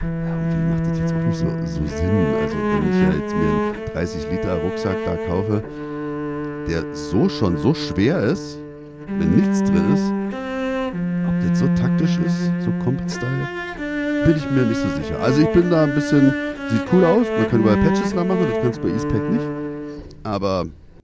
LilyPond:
\new Staff \with { instrumentName = "cello" } { \time 4/4 \tempo 4 = 96 e2. a4 | gis8 fis8 gis4 a2~ | a4 d2.~ | d2~ d8 g4.~ |
g8 c'4 f2~ f8~ | f4 f'4 d'4 cis'4 | a4 d'4. cis'8 b8 a8 | g4 a4 d2 | }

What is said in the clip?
ja, irgendwie macht das jetzt auch nicht so, so Sinn. Also wenn ich ja jetzt mir einen 30 Liter Rucksack da kaufe, der so schon so schwer ist, wenn nichts drin ist, ob das so taktisch ist, so Combat-Style, bin ich mir nicht so sicher. Also ich bin da ein bisschen, sieht cool aus, man kann überall Patches ranmachen, das kannst du bei Eastpack nicht. Aber